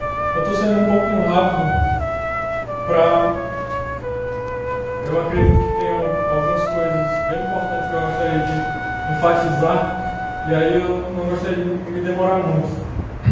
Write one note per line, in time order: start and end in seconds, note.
0.00 0.67 D5
0.68 1.33 E5
1.33 1.99 F#5
1.99 2.65 E5
2.66 3.33 D5
3.33 4.00 C#5
4.01 5.34 B4
5.34 6.01 A4
6.01 6.65 D5
6.65 7.32 E5
7.32 10.82 F#5